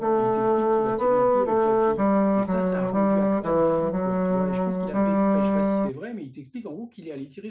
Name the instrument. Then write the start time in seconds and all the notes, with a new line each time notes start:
bassoon
0.00 A3
0.98 B3
1.45 A3
1.96 G3
2.46 F#3
2.92 G3
3.43 E3
3.91 F#3
4.93 G3